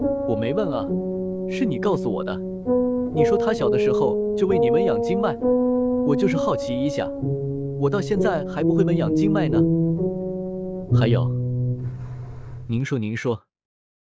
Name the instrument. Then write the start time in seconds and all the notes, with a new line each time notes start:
tuba
0.00 C#4
0.87 F#3
2.66 B3
3.15 A#3
3.57 G#3
4.49 A#3
5.41 B3
6.31 C#4
7.21 C#3
8.16 F#3
8.60 E3
9.03 D#3
9.51 E3
9.96 F#3
10.90 B2